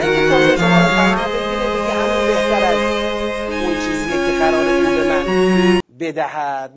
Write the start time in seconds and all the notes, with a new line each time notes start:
0.00 D#3 F#4 A#4 F#5
0.29 C5
0.56 F3 G#4 C#5 F5
0.90 F#3
1.16 G#3 C5 D#5
3.47 D#4 G#5
4.08 C#4 F4 C#5
5.24 F#3 F#4 A#5
5.55 F4